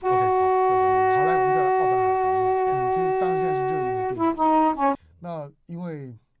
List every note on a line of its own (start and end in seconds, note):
0.01 4.14 F#4
4.14 4.34 E4
4.35 4.74 D#4
4.74 4.94 C#4